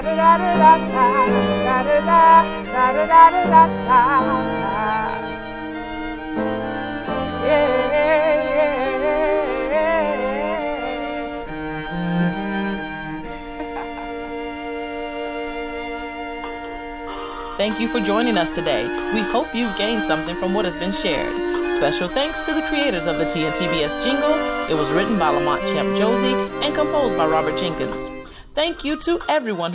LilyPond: <<
  \new Staff \with { instrumentName = "violin" } { \time 4/4 \tempo 4 = 68 dis''4 c''8 d''8 dis''4 f''4 | g''2~ g''8 f''8 g''4~ | g''2. f''4~ | f''4 g''2 f''4~ |
f''1 | g''4 gis''4 g''4 ais''4~ | ais''8 gis''8 g''4 f''4 g''8 f''8 | dis''4 d''4 c''2 | }
  \new Staff \with { instrumentName = "violin" } { \time 4/4 ais'4 gis'4 ais'4 c''8 ais'8~ | ais'1 | d''4 c''4 g'4 c''4 | ais'1~ |
ais'1~ | ais'1~ | ais'2~ ais'8 c''8 d''4 | g'8 c''4 b'8 g'2 | }
  \new Staff \with { instrumentName = "viola" } { \time 4/4 dis'2.~ dis'8 d'8 | dis'1 | d'4 dis'8 d'8 dis'2 | d'4 dis'2 d'4~ |
d'1 | dis'4 f'4 dis'4 f'8 dis'8 | f'4 dis'4 d'8 dis'8 d'4 | dis'8 f'8 g'4 dis'2 | }
  \new Staff \with { instrumentName = "cello" } { \time 4/4 g4 gis4 g4 gis8 ais8 | dis2 dis'4. d'8 | c'16 b8. c'4. ais8 gis4 | ais4 dis8 f8 g8 dis8 ais4~ |
ais1 | dis'4 d'4 dis'4 d'4~ | d'4 dis'4 ais4 b4 | c'4 g4 c2 | }
>>